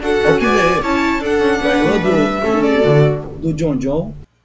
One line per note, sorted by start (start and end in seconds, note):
0.00 0.20 D4
0.00 0.81 F#4
0.00 0.42 A4
0.00 0.39 F#5
0.23 0.41 C#4
0.39 0.81 B3
0.39 0.82 D5
0.39 0.80 G#5
0.82 1.19 C#4
0.82 1.22 E4
0.82 1.20 C#5
0.82 1.23 A5
1.19 1.39 D4
1.19 2.42 D4
1.19 1.61 A4
1.25 2.03 F#5
1.39 1.59 C#4
1.60 1.80 B3
1.60 2.42 B4
1.83 2.01 A3
2.01 2.41 G3
2.01 2.62 E5
2.42 2.84 A3
2.42 2.82 C#4
2.42 3.23 A4
2.62 3.22 D5
2.82 3.24 D3
2.82 3.22 F#4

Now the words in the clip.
ao que veio. Ganhou do, do, do John John,